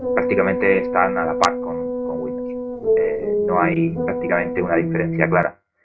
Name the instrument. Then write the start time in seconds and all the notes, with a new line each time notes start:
tuba
0.00 B3
2.83 A3
3.21 G#3
3.57 E3
3.96 B3
4.70 E3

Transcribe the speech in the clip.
Prácticamente están a la par con, Windows. no hay prácticamente una diferencia clara.